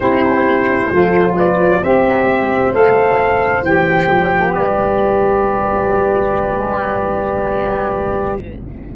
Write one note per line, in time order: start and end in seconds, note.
0.00 0.90 C4
0.00 0.91 E4
0.00 0.91 G4
0.00 1.34 C5
0.91 1.81 F3
0.91 1.83 F4
0.91 1.36 A4
1.36 1.82 B4
1.36 1.83 D5
1.82 2.73 C4
1.82 2.72 G4
1.82 4.54 C5
1.82 2.74 E5
2.72 3.62 A3
2.72 3.63 A4
2.72 3.65 F5
3.62 4.08 E3
3.62 8.40 G4
3.62 4.54 G5
4.10 4.55 F3
4.54 8.40 G3
4.54 8.40 B4
4.54 8.40 D5